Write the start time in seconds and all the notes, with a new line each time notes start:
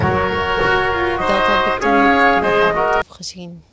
0.00 F#3 F#4 A#4 C#5
0.64 F#4
0.92 F4
1.16 D#4 C5 D#5
1.80 C#4 G#4 C#5 F5
2.41 G#3 C5 D#5
2.74 F#4 A#4